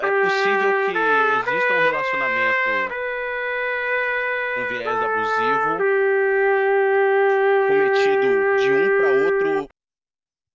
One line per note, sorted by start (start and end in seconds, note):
0.02 0.94 G4
0.94 1.43 A4
1.46 1.91 B4
1.91 2.88 C5
2.89 4.83 B4
4.85 5.78 A4
5.78 9.66 G4